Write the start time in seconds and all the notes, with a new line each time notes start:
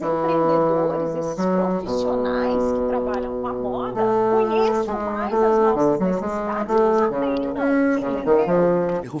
0.01 E3
1.36 F#3
1.85 B2
3.94 A3
4.86 G#3
5.30 A3
5.74 D3
5.99 F#3
6.20 G#3
6.67 A3
7.09 C#3
7.56 C#4
8.00 C#3
8.25 D#3
8.46 F3